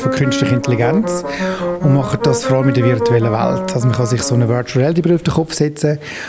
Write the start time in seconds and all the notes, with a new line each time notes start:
0.00 C4
0.20 C#4
0.61 C#3
0.79 D#3
1.02 F3
1.21 C#3
1.37 F#3
1.58 F3
1.79 F#3
1.99 G#3
2.19 A#3
2.43 C4
2.59 C#4
2.79 C4
2.98 A#3
3.20 G#3
3.38 F#3
3.79 G#3
4.18 C#3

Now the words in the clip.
für künstliche Intelligenz und machen das vor allem in der virtuellen Welt. Also man kann sich so eine Virtual Reality auf den Kopf setzen